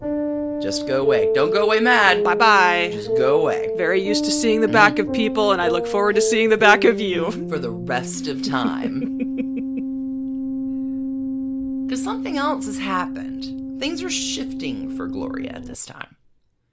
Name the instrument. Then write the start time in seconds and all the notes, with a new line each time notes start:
tuba
0.00 D4
1.01 A3
2.03 G#3
3.05 A3
4.04 D4
5.07 C4
5.62 A#3
6.11 A3
6.59 G3
7.11 F3
8.13 C4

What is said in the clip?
Just go away. Don't go away mad. Bye bye. Just go away Very used to seeing the mm-hmm. back of people, and I look forward to seeing the back of you. for the rest of time. Because something else has happened. Things are shifting for Gloria at this time.